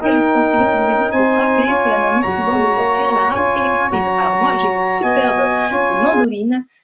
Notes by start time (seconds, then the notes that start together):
0.00 D#4 A#4 G5
0.58 C#4
1.11 C4 C5 G#5
1.67 C#4 F4 C#5
2.22 F#3 F#4 A#5
2.52 G#3
2.76 A#3
3.34 C#4 F4 G#5
3.90 F#3 F#4 A#5
5.02 B3 D#5 G#5
5.70 C#4 F4 C#5
6.11 G#4